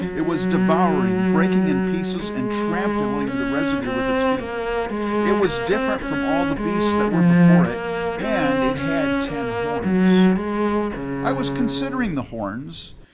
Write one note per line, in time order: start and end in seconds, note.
0.00 2.18 F#3
2.20 3.27 G#3
3.27 3.82 C#4
3.85 4.39 C4
4.39 4.89 A#3
4.89 5.44 G#3
5.44 5.70 A#3
5.70 5.98 C4
6.01 6.56 C#4
6.57 7.11 G#3
7.11 7.65 F3
7.65 8.19 A#3
8.22 8.76 C4
8.76 9.28 C#4
9.28 9.82 A#3
9.84 10.36 F#3
10.36 10.91 G#3
10.95 12.04 C#3